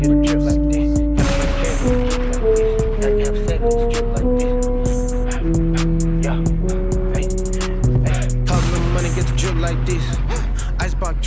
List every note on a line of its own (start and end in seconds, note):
0.00 1.20 D4
1.21 1.81 C#4
1.82 2.41 B3
2.41 2.96 A3
2.96 3.56 G#3
3.60 4.20 A#3
4.22 5.41 B3
5.41 6.61 E3
6.62 7.82 F#3
7.82 10.22 B2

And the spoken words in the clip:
get a drip like this. Gotta have cash, drip like this. Icebox